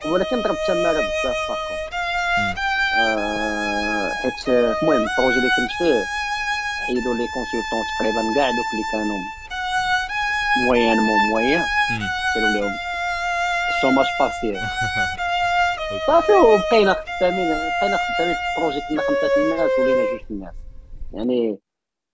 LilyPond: \new Staff \with { instrumentName = "violin" } { \time 4/4 \tempo 4 = 95 dis''2. f''4 | g''4 gis''2 dis''4 | fis''4 gis''2 a''4~ | a''2. fis''4 |
gis''4 a''4 gis''4 fis''4 | f''2. fis''4 | f''4 dis''2 f''4~ | f''2 cis''4 c''4 | }